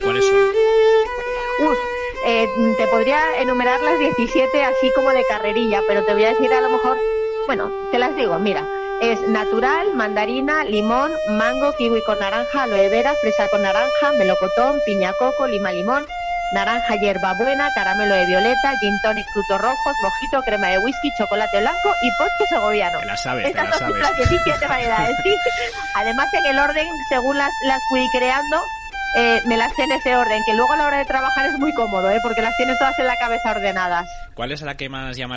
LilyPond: \new Staff \with { instrumentName = "violin" } { \time 4/4 \tempo 4 = 56 g'8 a'8 b'4 c''4 b'4 | c''4 a'2 g'4~ | g'2 dis''4 d''4~ | d''2. f''4 |
g''2 a''4 g''8 f''8~ | f''2 e''4 f''4 | g''4 a''2 g''8 a''16 ais''16 | a''4 g''8 f''2~ f''8 | }